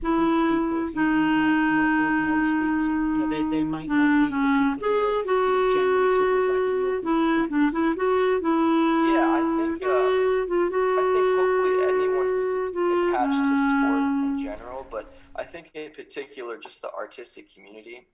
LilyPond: \new Staff \with { instrumentName = "clarinet" } { \time 4/4 \tempo 4 = 132 e'2 dis'2~ | dis'1~ | dis'8 d'4 cis'4 gis'4 fis'8~ | fis'2.~ fis'8 e'8~ |
e'8 d'8 e'8 fis'4 e'4.~ | e'4. fis'4. f'8 fis'8~ | fis'1 | f'4 cis'2. | }